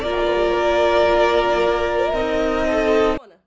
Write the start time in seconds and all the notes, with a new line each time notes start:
0.00 A#3 F4 A#4 D5
2.12 C4 D#4 D#5
2.66 A4